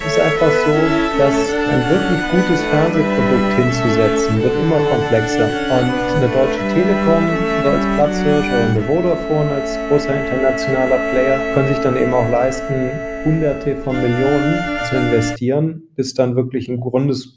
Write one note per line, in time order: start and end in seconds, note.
0.00 0.34 A3
0.00 0.74 A4
0.00 0.37 C#5
0.00 1.46 E5
0.37 0.73 B3
0.37 0.72 B4
0.72 1.10 C#4
0.72 1.11 E4
0.72 2.19 A4
1.11 1.45 A3
1.11 1.48 C#4
1.45 1.81 D4
1.45 3.66 D4
1.45 2.92 F#5
1.81 2.18 C#4
2.20 2.56 B3
2.20 3.66 B4
2.56 2.91 A3
2.91 3.63 G3
2.91 4.39 E5
3.63 4.36 A3
3.63 4.39 C#4
3.63 5.86 A4
4.39 5.12 D3
4.39 7.31 D4
4.39 6.57 F#5
5.12 5.49 D4
5.52 5.86 C#4
5.86 6.23 B3
5.86 7.31 B4
6.25 6.60 A3
6.57 7.28 G3
6.57 8.03 E5
7.28 7.64 A3
7.28 8.04 C#4
7.28 15.36 A4
7.67 8.04 G3
8.04 8.40 F#3
8.04 8.77 D4
8.04 8.78 F#5
8.40 8.76 G3
8.77 13.92 A3
8.77 13.90 C#4
8.77 13.89 E5
13.89 15.36 D4
13.89 15.35 F5